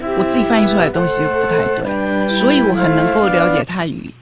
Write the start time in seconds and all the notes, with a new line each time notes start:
0.00 C4 E4 G4 E5
0.48 B3
0.92 A3 A4 C5 F#5
1.82 G3 D4 B4 G5
2.29 E4
2.73 A3 C5 F5
3.17 B3 D4 D5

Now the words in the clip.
我自己翻译出来的东西就不太对，所以我很能够了解泰语。